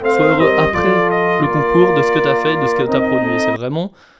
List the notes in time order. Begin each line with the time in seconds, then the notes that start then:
0.00 A3 C4 C5 F5
0.38 G3 A#4 D#5
0.72 F3 F4 A4 D5
1.10 D#5
1.42 A#3 A#4 D5
2.86 C4 D#4 D#5
3.22 A4